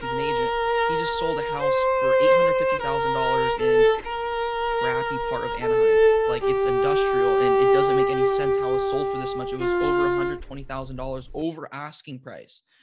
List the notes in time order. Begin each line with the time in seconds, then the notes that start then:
0.00 A#4
1.59 C5
2.79 A#4
3.58 A4
4.04 A#4
5.60 A4
6.40 G4
9.58 F4